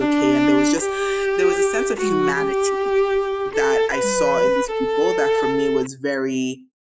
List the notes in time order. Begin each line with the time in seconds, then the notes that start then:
0.00 D4
0.79 G4
1.97 F#4
2.34 G4
3.53 A4
3.90 B4
4.67 A4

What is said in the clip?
okay. And there was just, there was a sense of mm-hmm. humanity that I mm-hmm. saw in these people that for me was very